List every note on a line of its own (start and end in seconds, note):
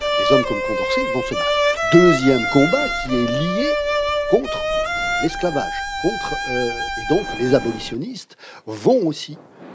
0.00 0.44 D5
0.44 1.31 C5
1.31 1.75 D5
1.75 2.19 E5
2.19 3.08 F5
3.08 4.40 D5
4.44 4.85 D#5
4.85 5.28 F5
5.28 7.93 G5